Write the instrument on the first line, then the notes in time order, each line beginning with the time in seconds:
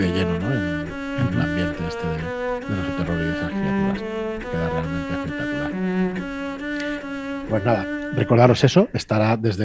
cello
0.00 A3
0.41 D4
0.89 C#4
1.32 D4
1.74 A#3
2.21 B3
2.62 C#4
3.07 D4
3.51 G3
3.96 A3
4.42 B3
4.84 C#4
5.28 D4
5.71 F#3
6.19 C#4
6.59 D4
7.01 C#4
7.50 D4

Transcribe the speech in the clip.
de lleno ¿no? en, en el ambiente este de, de los terror y de esas criaturas. Queda realmente espectacular. Pues nada, recordaros eso, estará desde